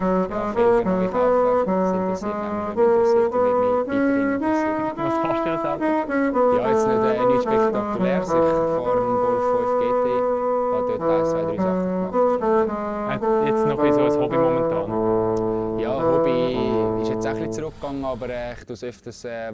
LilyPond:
\new Staff \with { instrumentName = "bassoon" } { \time 4/4 \tempo 4 = 109 fis8 gis8 ais8 fis8 b4 fis4 | gis4 ais4 b4 cis'4 | dis'4 e'4. dis'8 cis'8 b8 | a4 b8 a8 gis8 fis8 e4 |
b1 | e4 fis4 b8 a8 gis4 | a4 d4 e4 a,4~ | a,4 e4 a,2 | }